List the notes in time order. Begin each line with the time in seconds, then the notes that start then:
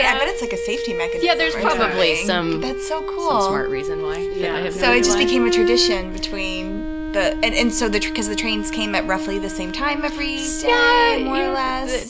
0.03 A#4
2.42 G4
4.81 F4
5.99 D#4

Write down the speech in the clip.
stuff. I bet it's like a safety mechanism. Yeah, there's probably something. some- That's so cool. Some smart reason why. Yeah. I have no So it just why. became a tradition between the and, and so the because the trains came at roughly the same time every day, more you- or less.